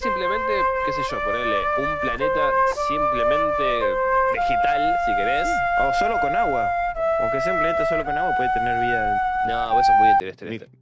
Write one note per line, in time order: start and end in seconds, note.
0.01 1.08 C5
1.08 2.17 D5
2.19 2.74 C5
2.75 3.80 D5
3.80 4.35 C5
4.35 6.94 F5
6.94 8.03 E5
8.04 9.67 F#5
9.68 10.20 G5